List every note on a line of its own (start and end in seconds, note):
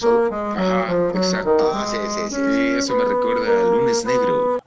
0.01 0.30 A#3
0.30 0.56 G#3
0.56 0.85 F#3
0.87 1.12 F3
1.12 1.41 F#3
1.44 1.73 D#3
1.73 2.30 G#3
2.30 2.87 C#4
2.87 3.45 B3
3.45 4.02 A#3
4.04 4.59 B3